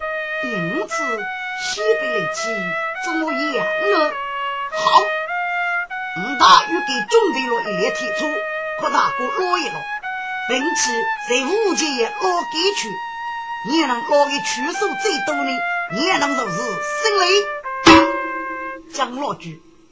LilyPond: \new Staff \with { instrumentName = "trumpet" } { \time 4/4 \tempo 4 = 102 dis''4. e''8 fis''4 dis''4 | e''4 fis''8 e''8 dis''4 cis''4 | dis''4 f''4 fis''4 gis''4 | ais''4 dis''2 cis''4 |
gis''4 fis''4 a''4 gis''4~ | gis''4 ais''2. | a''4 g''4 f''4 e''4 | d''2 c''2 | }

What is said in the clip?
因此西北来起。怎么样呢？好，吴大又给准备了一列铁车，可大哥捞一捞，并且在五界也捞给去。你能捞的去数最多呢？你也能就是胜利。张老举，